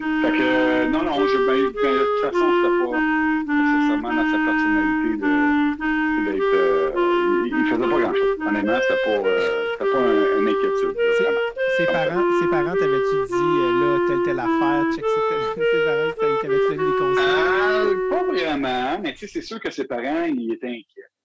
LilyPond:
\new Staff \with { instrumentName = "clarinet" } { \time 4/4 \tempo 4 = 104 dis'2 g'4 gis'4 | f'4 dis'4 d'4 dis'4~ | dis'4 d'4 dis'4 g'4 | f'4 dis'8 f'8 g'8 dis'8 c''4 |
ais'4 g'2 ais'4 | c''4 f'4 g'4 f'4~ | f'4 e'4 a'4 ais'4 | a'8 g'8 fis'2. | }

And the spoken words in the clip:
Fait que euh, non, non. Je, ben, ben, de toute façon, c'était pas nécessairement dans sa personnalité de tu sais, d'être. euh, il, il faisait pas grand chose. Honnêtement, c'était pas, euh, c'était pas un- une inquiétude là, vraiment. Ses Comme parents, ses parents t'avais-tu dit, euh, là, telle, telle affaire, check ça, telle, ses parents, ils t'avaient-tu donné des conseils? Euh, pas vraiment, mais tu sais, c'est sûr que ses parents, ils étaient inquiets.